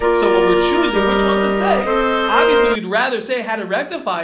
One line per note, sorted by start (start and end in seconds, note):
0.00 0.92 A#3
0.00 0.91 F4
0.00 1.84 A#4
0.00 0.92 D5
0.91 1.84 G3
0.91 1.84 G4
0.91 2.75 D#5
1.84 2.30 C4
1.84 2.31 A4
1.84 2.75 C5
2.32 2.75 A#3
2.32 2.75 A#4